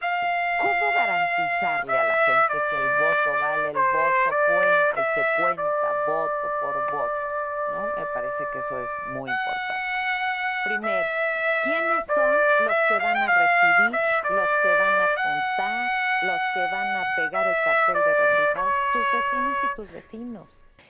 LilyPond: \new Staff \with { instrumentName = "trumpet" } { \time 4/4 \tempo 4 = 97 f''2. e''4 | d''2 c''4 d''4 | e''4 d''2.~ | d''2. fis''4~ |
fis''4. e''2 d''8~ | d''8 e''8 f''16 g''16 f''4 e''8 d''4~ | d''8 fis''2.~ fis''8 | e''4 d''4 cis''2 | }